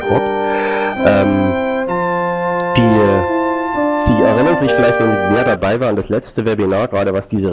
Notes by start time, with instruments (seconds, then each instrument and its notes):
0.00 tuba G3, trombone D4, horn A#4, trumpet G5
0.95 tuba C4, trombone E4, horn C5
1.86 tuba F3, trombone F4, trumpet A5
2.81 tuba F4
3.26 tuba E4
3.73 tuba D4, horn D5
4.16 tuba C4
4.63 tuba A#3, trombone G4, trumpet G5